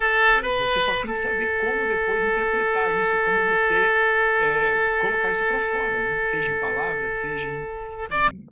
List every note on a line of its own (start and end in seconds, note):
0.00 0.42 A4
0.42 1.06 B4
1.07 8.09 A4
8.10 8.31 D5